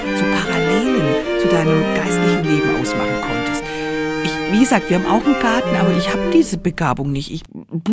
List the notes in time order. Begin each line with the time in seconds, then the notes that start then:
0.00 G3 D4 B4 G5
0.43 A3 C4 A4 F5
0.62 B3 D4
0.81 C4 D#4 G4 D#5
1.03 A4
1.21 A#3 F4 A#4 D5
1.43 G#3
1.62 G3 A#3 D#5
1.83 C4
2.01 F3 D4 G#4 F5
2.41 D#3 D#4 G4 G5
2.83 G#3 C5 F5
3.23 A#3 D4 A#4
3.61 D#3 D#4 G5
4.81 D#4
5.01 F4
5.20 C4 G4 C5 F5
5.43 D#5
5.61 F3 G#4 D5
6.03 G3 G4 B4
6.22 F4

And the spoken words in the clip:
so Parallelen zu deinem geistlichen Leben ausmachen konntest? Ich, wie gesagt, wir haben auch einen Garten, aber ich habe diese Begabung nicht. Ich,